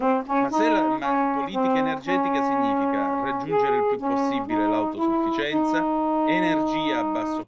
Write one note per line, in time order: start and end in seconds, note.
0.00 0.23 C4
0.26 0.50 C#4
0.50 0.99 D#4
0.99 1.49 C#4
1.51 2.00 C4
2.02 3.47 C#4
3.47 3.96 G#4
3.96 4.46 C#4
4.46 4.94 D#4
4.94 5.43 E4
5.47 7.43 D#4